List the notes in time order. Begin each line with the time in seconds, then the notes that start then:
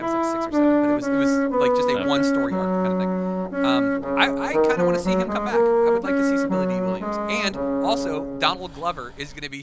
0.00 E4
0.51 D4
1.00 C#4
1.50 B3
1.98 C#4
2.50 F#3
3.50 C#4
4.01 C#3
4.52 D#3
4.75 F3
5.04 F#3
5.27 G#3
5.50 A#3
6.02 C#4
6.49 F#3
7.00 G#3
7.53 C#3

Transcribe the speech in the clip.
It was like six or seven, but it was it was like just a Okay. one story arc kind of thing. Um, I I kind of want to see him come back. I would like to see some Billy Dee Williams, and also Donald Glover is going to be